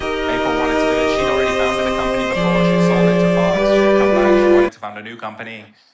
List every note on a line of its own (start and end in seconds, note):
0.00 1.16 D#4
0.00 2.34 G4
0.00 1.17 A#4
0.00 2.33 D#5
1.17 2.35 C4
1.17 3.52 C5
2.34 3.52 F3
2.34 3.53 G#4
2.34 4.69 D5
3.52 4.69 G3
3.52 4.12 G4
3.52 4.69 B4
4.12 4.69 F4